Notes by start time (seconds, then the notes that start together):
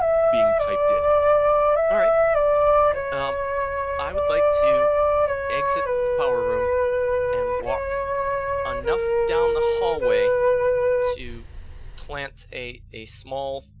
0.00 E5
0.59 D5
1.75 E5
2.34 D5
2.94 C#5
4.12 D5
5.27 C#5
5.86 B4
7.65 C#5
8.83 A#4
10.00 B4